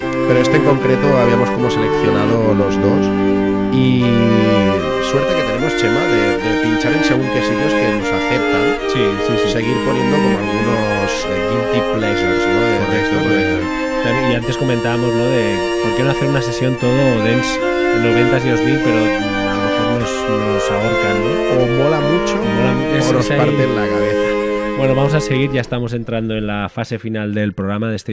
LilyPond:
<<
  \new Staff \with { instrumentName = "violin" } { \time 4/4 \tempo 4 = 75 c''4 b'4 a'4 g'4~ | g'4 d''4 dis''4 f''4 | g''4 gis''4 f''4 dis''4 | ais''4 gis''4 dis''4 f''4 |
g''4 a''4 ais''2~ | ais''4 a''8 g''8 f''4 g''4~ | g''4 dis''4 f''8 dis''8 d''4 | dis''4 c''2. | }
  \new Staff \with { instrumentName = "violin" } { \time 4/4 g'2 fis'4 d'4~ | d'4 b'4 c''4 ais'4~ | ais'4 c''4 ais'8 gis'8 g'8 gis'8 | ais'4 c''2 ais'4~ |
ais'4 c''4 d''2~ | d''4 c''4. ais'4 c''8 | d''4 c''2 ais'4~ | ais'4 gis'2. | }
  \new Staff \with { instrumentName = "viola" } { \time 4/4 e'4 d'4. c'8 b4~ | b4 g'2 f'4 | dis'8 d'8 dis'4 d'4 dis'4~ | dis'2 gis'4 f'4 |
dis'2 f'2~ | f'4 dis'4 f'4 dis'4 | d'4 g'4 f'2 | dis'1 | }
  \new Staff \with { instrumentName = "cello" } { \time 4/4 c4 g4 d4 g,4~ | g,4 g4 c'4 d'4 | dis'4 gis4 ais2 | gis8 g8 gis8 ais8 c'4 d'4 |
dis'4 c'4 ais2~ | ais4 c'4 d'4 dis'4 | b4 c'8 ais8 a4 ais8 gis8 | g8 dis8 gis2. | }
>>